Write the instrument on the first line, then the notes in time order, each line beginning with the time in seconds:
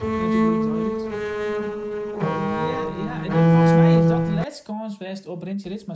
double bass
0.01 A3
1.10 G#3
2.21 D#3
3.31 E3